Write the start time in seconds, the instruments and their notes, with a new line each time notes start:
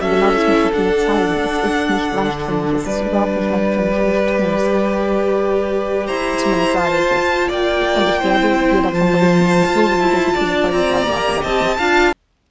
0.00 cello C#4, viola F#4, violin A4 E5
0.36 viola E4
0.72 cello D4, viola D4, violin F#5
2.12 cello D3
2.85 cello G3, violin B4 D5
3.91 viola G4
6.06 cello E4, violin C5 A#5
6.77 cello F4, viola F4, violin A5
7.48 cello A#3, violin D5 G5
8.19 cello C4, viola E4, violin C5
8.91 cello F3, viola F4, violin A5
9.65 cello F4
9.99 cello E4
10.33 cello D4, violin D5
10.71 cello C4, violin A#5
11.06 cello A#3, viola G4
11.41 cello C4, violin D#5 A5
11.77 cello D4, viola F4, violin F5